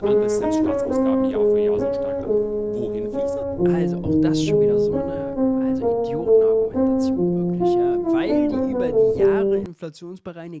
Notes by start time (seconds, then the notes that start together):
0.02 G#3
0.42 D#4
0.65 C#4
0.89 C4
1.32 G#3
1.78 C#4
2.27 G#3
3.12 C#4
3.58 F3
4.05 D#3
4.46 G#3
4.92 C#4
5.36 C4
5.81 A#3
6.25 A3
6.74 C4
7.16 F3
7.60 F4
8.04 E4
8.28 D4
8.52 C4
8.72 B3
8.91 A3
9.18 G3